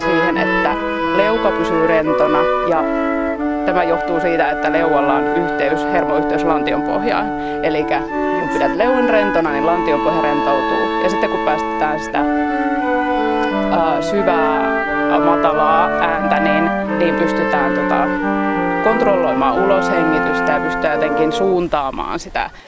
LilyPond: <<
  \new Staff \with { instrumentName = "flute" } { \time 4/4 \tempo 4 = 89 b'2 cis''4 d''4 | e''4 fis''2.~ | fis''1 | a''4 gis''4 a''2~ |
a''2 fis''2 | e''2 d''2~ | d''4 c''2 ais'4~ | ais'4 a'2 ais'4 | }
  \new Staff \with { instrumentName = "oboe" } { \time 4/4 gis'8 a'8 b'4. a'8 b'4 | a'1~ | a'1~ | a'4 b'4 cis''2~ |
cis''2 a'4 b'4~ | b'4 a'8 g'4 e'8 fis'4 | g'4 a'2 g'4~ | g'4 f'2. | }
  \new Staff \with { instrumentName = "clarinet" } { \time 4/4 e'2. fis'4 | e'4 d'2.~ | d'2.~ d'8 e'8 | fis'8 e'8 d'4 e'2~ |
e'2 d'2~ | d'4 cis'4 d'4 a4 | ais4 dis'4 d'2 | c'2. ais4 | }
  \new Staff \with { instrumentName = "bassoon" } { \time 4/4 e8 fis8 gis8 e8 a4 b4 | cis'4 d'2 d4~ | d1 | d'8 cis'8 b4 a2~ |
a2 d'8 cis'8 b8 a8 | g8 e8 a4 d2 | g2 fis4 g8 f8 | e8 c8 f2 d4 | }
>>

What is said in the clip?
siihen, että leuka pysyy rentona ja tämä johtuu siitä, että leualla on yhteys, hermoyhteys lantionpohjaan. Eli kun pidät leuan rentona, niin lantionpohja rentoutuu. Ja sitten kun päästetään sitä uh, syvää, matalaa ääntä, niin, niin pystytään tota, kontrolloimaan uloshengitystä ja pystytään jotenkin suuntaamaan sitä